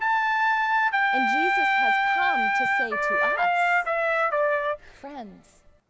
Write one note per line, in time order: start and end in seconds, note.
0.00 0.92 A5
0.92 2.90 G5
2.90 3.37 D5
3.37 3.84 F5
3.85 4.31 E5
4.31 4.78 D5